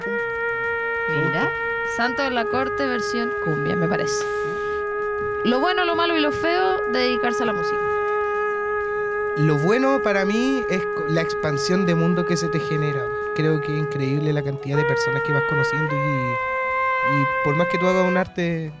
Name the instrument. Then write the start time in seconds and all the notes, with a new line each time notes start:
trumpet
0.00 A#4
2.36 G#4
14.73 A#4
15.88 C5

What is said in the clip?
cumbia. Mira. Santo de la Corte versión cumbia, me parece. Lo bueno, lo malo y lo feo de dedicarse a la música. Lo bueno para mí es co- la expansión de mundo que se te genera. Creo que es increíble la cantidad de personas que vas conociendo y, y por más que tú hagas un arte